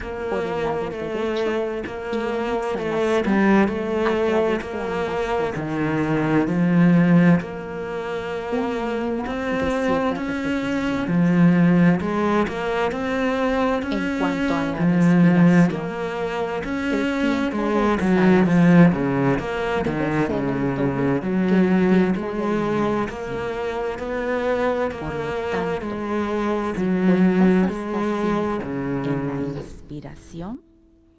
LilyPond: \new Staff \with { instrumentName = "cello" } { \time 4/4 \tempo 4 = 65 ais4 a4 ais4 a8 g8 | a4 ais4 dis4 f4 | ais2 c'4 cis'4 | f4 gis8 ais8 c'4 cis'4 |
f4 ais4 cis'4 gis8 fis8 | f8 cis8 ais8 dis8 cis4 fis4 | gis4 ais4 b4 ais4 | gis4 fis4 gis4 cis4 | }